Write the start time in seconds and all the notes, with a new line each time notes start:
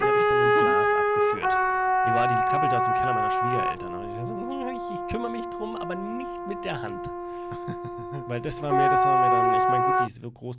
0.00 G#4
1.42 F#4
3.75 F4
8.69 F#4